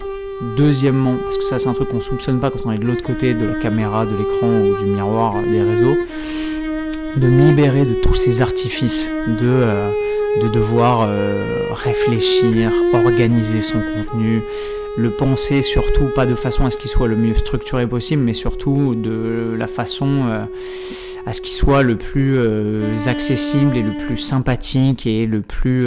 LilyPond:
\new Staff \with { instrumentName = "viola" } { \time 4/4 \tempo 4 = 79 g'2.~ g'8. f'16 | dis'4 g'2 f'4 | dis'4. f'8 fis'4. dis'8~ | dis'8 gis'2 ais'4 gis'8 |
fis'8 f'4 dis'4 gis'4.~ | gis'2.~ gis'8 fis'8~ | fis'1~ | fis'2 d'2 | }